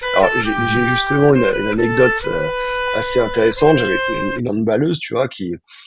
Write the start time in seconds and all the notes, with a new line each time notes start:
0.01 B4
0.21 A4
0.44 G4
1.34 C5
1.52 B4
1.77 A4
2.22 B4
3.56 C5